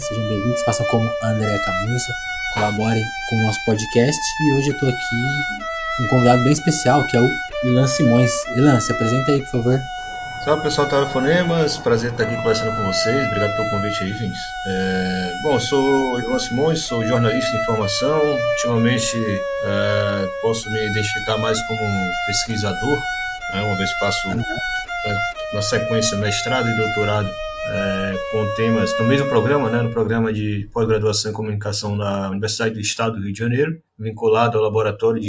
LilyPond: \new Staff \with { instrumentName = "violin" } { \time 4/4 \tempo 4 = 64 d''4. e''8 fis''4 g''4 | a''4 fis''4 e''4 fis''4 | d''4 e''4 fis''2~ | fis''4 e''2 fis''4~ |
fis''2 e''4 d''4 | cis''2 fis''8. dis''16 f''4 | fis''4 f''4 fis''8 f''8 dis''4 | f''4 dis''4 cis''2 | }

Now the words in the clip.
Sejam bem-vindos. Façam como André Camusa. Colabore com o nosso podcast. E hoje eu estou aqui com um convidado bem especial, que é o Ilan Simões. Ilan, se apresenta aí, por favor. Salve pessoal Telefonemas, prazer estar aqui conversando com vocês, obrigado pelo convite aí, Vinícius. É, bom, eu sou Ivan Simões, sou jornalista de informação, ultimamente é, posso me identificar mais como pesquisador, né, uma vez faço uhum. na sequência mestrado e doutorado é, com temas no mesmo programa, né, no programa de pós-graduação em comunicação da Universidade do Estado do Rio de Janeiro, vinculado ao Laboratório de